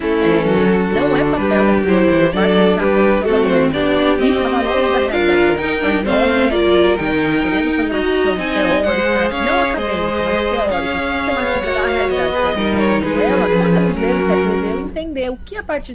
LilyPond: <<
  \new Staff \with { instrumentName = "violin" } { \time 4/4 \tempo 4 = 129 a'2. b'4 | c''4 d''4 b'4 a'8 c''8 | d''4 dis''2 f''4 | g''4 f''4 d''4 g''4~ |
g''4 ais''4 gis''4 fis''4 | f''4 dis''2 f''4~ | f''4 fis''8 f''8 dis''4. cis''8 | b'2 ais'2 | }
  \new Staff \with { instrumentName = "violin" } { \time 4/4 e'4 fis'2 g'4~ | g'4 a'4 g'4 fis'4 | g'2 c''4 ais'4~ | ais'4 c''4 ais'2~ |
ais'4 dis''2 c''4 | cis''4 c''2 cis''4~ | cis''2~ cis''8 b'8 ais'4 | gis'2 fis'2 | }
  \new Staff \with { instrumentName = "viola" } { \time 4/4 cis'2 d'2 | e'4 d'2 c'4 | d'4 c'4 g'4 f'4 | dis'8 d'8 c'4 f'4 dis'4~ |
dis'4 fis'4 dis'4 gis'4~ | gis'1~ | gis'4 fis'4. gis'8 dis'4~ | dis'4 cis'2. | }
  \new Staff \with { instrumentName = "cello" } { \time 4/4 a4 fis4 d4 g4 | fis8 e8 fis4 g4 a4 | b4 c'2 d'4 | dis'4 a4 ais4 dis4 |
dis'2 c'4 gis4 | cis'4 gis2 cis'4~ | cis'8 b8 ais4 b4 g4 | gis8 fis8 f4 fis2 | }
>>